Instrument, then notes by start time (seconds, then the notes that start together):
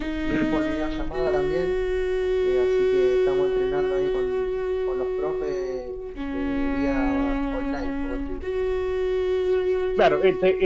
viola
0.00 D#4
1.12 F#4
6.14 C#4
8.42 F#4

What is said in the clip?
y es por videollamada también. Eh, así que estamos entrenando ahí con, con los profes eh, vía online, como se dice. Claro, este,